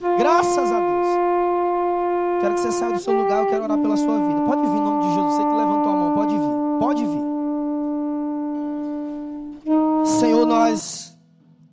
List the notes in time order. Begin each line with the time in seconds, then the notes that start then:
0.00 F4
3.02 G4
3.60 D4
9.62 D#4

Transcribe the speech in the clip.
Graças a Deus. Quero que você saia do seu lugar, eu quero orar pela sua vida. Pode vir em nome de Jesus. Você que levantou a mão, pode vir. Pode vir. Senhor, nós